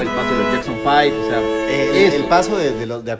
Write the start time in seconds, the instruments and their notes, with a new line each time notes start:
0.00 cello G#3, viola B3, violin B4 E5
0.62 cello A3, viola E4, violin A4 C#5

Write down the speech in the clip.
El paso de los Jackson Five, o sea, El, el paso de, de,